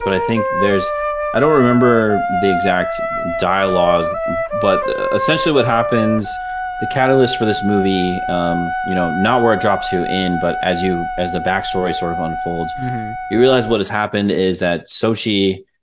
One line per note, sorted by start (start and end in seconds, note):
0.00 0.34 A#4
0.35 0.69 C5
0.69 1.34 D5
1.34 2.03 E5
2.08 2.75 F5
2.75 3.44 E5
3.45 4.13 D5
4.13 4.48 E5
4.49 4.82 D5
4.82 5.50 C5
5.52 6.21 D5
6.22 13.77 F#5